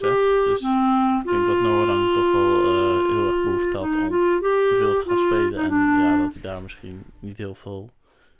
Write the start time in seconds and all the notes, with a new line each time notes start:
0.00 G4
0.60 C4
1.24 F4
3.79 D#4
4.09 F4
4.41 G4
5.05 F4
5.53 D#4
5.68 D4